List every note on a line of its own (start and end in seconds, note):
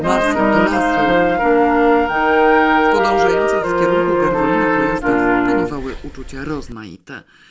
0.00 0.37 G#3
0.00 0.20 C4
0.00 0.34 C5
0.00 0.69 D#5
0.22 0.34 D4
0.34 0.70 G3
0.34 1.38 D#4
0.34 0.69 A#4
0.70 1.04 G#3
0.70 1.38 C5
0.70 2.08 F5
1.06 1.41 F3
1.38 2.08 A#3
1.38 2.08 D4
1.38 4.31 A#4
2.08 3.64 D#3
2.08 2.95 D#4
2.08 2.94 G5
2.95 3.62 G4
2.95 3.29 F5
3.30 3.62 D#5
3.62 5.02 F3
3.62 4.31 F4
3.62 5.00 C5
4.31 5.00 D#4
4.31 5.01 A4
5.00 5.72 A#2
5.00 5.69 D4
5.00 5.70 F4
5.00 5.71 A#4